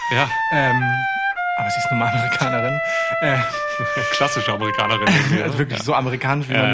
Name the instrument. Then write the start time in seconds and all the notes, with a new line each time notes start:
trumpet
0.00 A#5
0.29 A5
0.80 G5
1.35 F5
2.43 E5
3.51 D5
4.60 C5